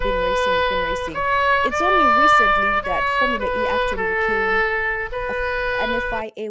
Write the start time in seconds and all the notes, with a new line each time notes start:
0.00 B4
1.14 C#5
1.70 D5
2.83 C#5
3.39 B4
3.96 A4
5.12 B4